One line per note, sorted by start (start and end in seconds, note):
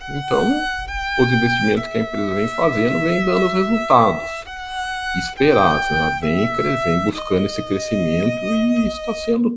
0.00 0.88 F#5
0.88 1.76 G5
1.76 4.45 E5
4.46 5.35 F#5
5.36 6.22 G5
6.22 7.11 E5
7.14 9.36 D#5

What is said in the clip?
Então os investimentos que a empresa vem fazendo vem dando os resultados esperados. Ela vem, vem buscando esse crescimento e está sendo